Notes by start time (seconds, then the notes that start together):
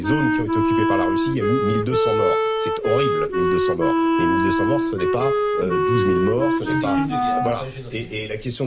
0.00 D#4
0.44 E4
1.37 G#4
1.89 A4
2.81 G#4
3.29 F#4
3.77 E4
4.94 F#4
5.16 G#4
5.67 F#4
6.36 E4
6.62 D#4
6.82 C#4
7.07 B3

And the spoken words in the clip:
zones qui ont été occupées par la Russie, il y a eu 1200 morts. C'est horrible, 1200 morts. Mais 1200 morts, ce n'est pas 12 000 morts, ce, n'est pas. voilà. Et, la question